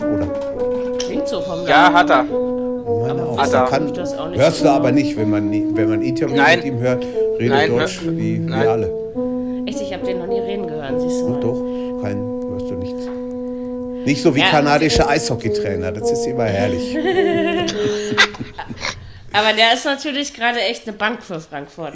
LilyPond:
\new Staff \with { instrumentName = "tuba" } { \time 4/4 \tempo 4 = 105 d'8 cis'8 b4 cis'4 d'4 | b4 ais4 b4 cis'4 | d'4 dis'4 e'4 ais4 | b8 a8 gis8 fis8 e4 a4 |
b4 cis'8 b8 ais4 b4~ | b1~ | b2 ais4 gis4 | ais4 b4 g4 gis4 | }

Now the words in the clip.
Oder? Klingt so vom Ja, Namen, hat er. Ich meine aber auch. Hat er. Kann, hörst so du genau. aber nicht, wenn man, wenn man Interview Nein. mit ihm hört, redet Nein, Deutsch wie wir alle. Echt, ich habe den noch nie reden gehört, siehst du mal. Doch, kein, hörst du nichts. Nicht so wie ja, kanadische. Eishockeytrainer, das ist immer herrlich. Aber der ist natürlich gerade echt eine Bank für Frankfurt.